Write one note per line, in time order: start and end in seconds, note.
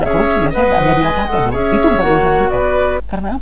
0.00 0.53 C#4
0.00 0.52 G#4
0.00 0.49 C#5
0.00 0.50 E5
0.49 0.75 B3
0.49 1.26 B4
0.49 1.48 D#5
0.49 1.02 F#5
0.75 1.00 F3
1.01 1.51 G#3
1.01 1.26 G#5
1.26 1.51 A4
1.26 1.51 F#5
1.51 2.02 C#4
1.51 2.01 G#4
1.51 2.50 C#5
1.51 2.00 E5
2.00 2.50 A#3
2.00 3.00 F#4
2.00 2.50 F#5
2.50 3.00 B3
2.50 3.00 B4
2.50 2.99 D5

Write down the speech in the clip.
tidak korupsi ya saya tidak jadi apa-apa dong. Itu bukan urusan kita. Karena